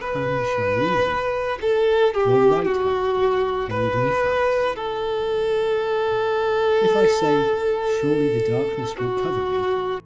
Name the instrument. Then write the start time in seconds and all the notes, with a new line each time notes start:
violin
0.00 B4
1.61 A4
2.13 G4
2.65 F#4
3.70 B4
4.75 A4
8.97 F#4